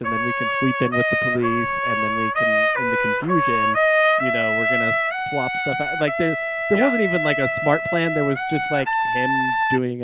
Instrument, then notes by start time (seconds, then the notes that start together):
trumpet
0.03 C#5
0.91 D#5
1.42 C#5
2.34 D#5
2.75 B4
3.28 C#5
3.74 D#5
4.19 E5
5.11 F#5
6.06 E5
8.35 F#5
8.85 A5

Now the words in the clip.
and then we can sweep in with the police, and then we can, in the confusion, you know, we're gonna swap stuff out." Like there, there Yeah. wasn't even like a smart plan. There was just like him doing